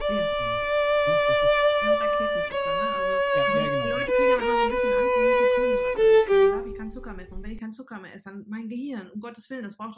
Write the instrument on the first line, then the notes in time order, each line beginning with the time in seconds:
violin
0.00 D5
2.51 C#5
4.07 B4
4.39 A#4
4.70 B4
5.95 A4
6.27 G4